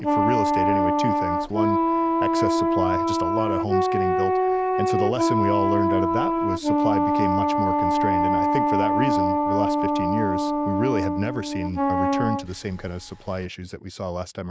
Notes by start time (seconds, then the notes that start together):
0.00 D4
1.49 E4
3.65 F#4
5.12 E4
6.59 D4
11.70 C#4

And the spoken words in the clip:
for real estate anyway, two things. One, excess supply, just a lot of homes getting built. And so the lesson we all learned out of that was supply became much more constrained. And I think for that reason, over the last 15 years, we really have never seen a return to the same kind of supply issues that we saw last time